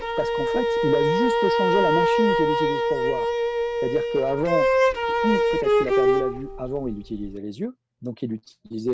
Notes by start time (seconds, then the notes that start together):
0.00 A#4
4.46 C5
4.94 A#4
5.63 G#4
5.88 G4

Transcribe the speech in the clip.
parce qu'en fait, il a juste changé la machine qu'il utilise pour voir. C'est-à-dire qu'avant, ou peut-être il a perdu la vue, avant il utilisait les yeux, donc il utilisait